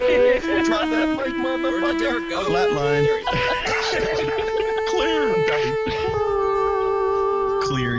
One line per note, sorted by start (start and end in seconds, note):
0.00 0.40 B3
0.42 0.80 E4
0.80 1.20 D#4
1.24 2.43 E4
2.43 2.81 G#4
2.81 3.21 A4
3.23 3.63 B4
3.64 7.65 A4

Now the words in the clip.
Drop that mic, motherfucker. Where did Derek go? Flatline. There he is. Clear. I'm done. Clear.